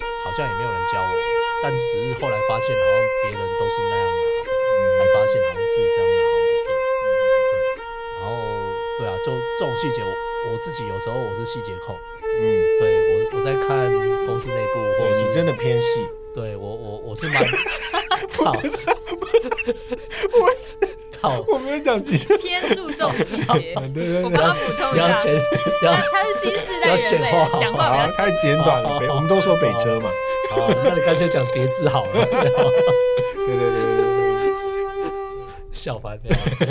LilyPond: \new Staff \with { instrumentName = "violin" } { \time 4/4 \tempo 4 = 54 ais'2 c''4 ais'4 | c''4 ais'4 c''4 ais'4~ | ais'2. a'4 | g'4 c''4 ais'8 a'4.~ |
a'1~ | a'2 d''2 | ais'4 dis''4 d''4 c''4~ | c''4 b'4 g'2 | }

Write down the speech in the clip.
好像也没有人教我，但只是后来发现，好像别人都是那样拿的，嗯才发现好像自己这样拿好像不对。嗯对，然后对啊，就这种细节，我我自己有时候我是细节控。嗯，对我我在看公司内部，或者是你真的偏细。对我我我是蛮靠，靠，我没有讲偏注重细节。对对对我帮他补充一下，不要剪，不要他他是新时代人讲话比较太简短了。北，我们都说北车嘛。啊，那你干脆讲叠字好了。对对对对对对对。笑翻没有啦